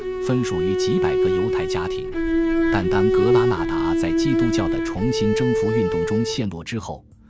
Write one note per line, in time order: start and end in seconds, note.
0.00 2.12 F#4
2.14 2.83 E4
2.83 3.53 F#4
3.56 4.97 E4
4.98 6.38 A4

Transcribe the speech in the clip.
分属于几百个犹太家庭。但当格拉纳达在基督教的重新征服运动中陷落之后，